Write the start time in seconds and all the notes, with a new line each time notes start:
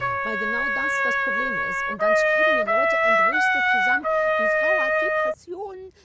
0.00 C#5
1.99 D#5
2.66 E5
3.32 F#5
4.03 D#5